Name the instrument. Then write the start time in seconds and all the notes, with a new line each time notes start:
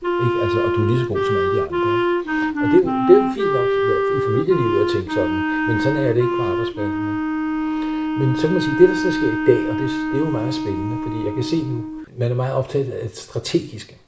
clarinet
0.02 F4
1.12 G4
1.69 F4
2.24 D#4
2.52 D4
2.82 C4
3.36 G4
4.46 F4
5.05 D#4
6.16 F4
6.73 D#4